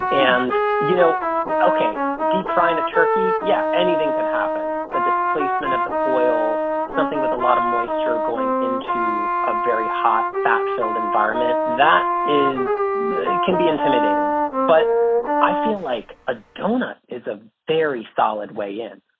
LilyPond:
\new Staff \with { instrumentName = "trombone" } { \time 4/4 \tempo 4 = 122 fis'4 gis'4 fis'8 e'8 dis'4 | cis'8 dis'8 e'4 a'4 dis'4~ | dis'2 f'4 fis'8 f'8 | dis'2 cis'8 dis'8 f'4 |
dis'4 c'4 f'2~ | f'4 g'4 f'4 dis'4 | f'4. g'16 gis'16 g'4 f'8 dis'8 | d'4. c'8 ais4 d'4 | }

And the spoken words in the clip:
And, you know, okay, deep frying a turkey, yeah, anything could happen. The displacement of the oil, something with a lot of moisture going into a very hot, fat filled environment, that is, it can be intimidating. But I feel like a donut is a very solid way in